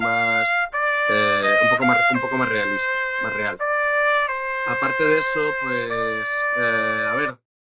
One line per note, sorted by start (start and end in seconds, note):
0.00 0.69 F5
0.72 1.43 D5
1.43 1.78 D#5
1.81 2.14 F5
2.14 3.57 C5
3.59 4.28 D5
4.28 5.88 C5
5.89 7.30 D5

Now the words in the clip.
más, eh, un poco más, un poco más realista, más real. Aparte de eso, pues, eh, a ver,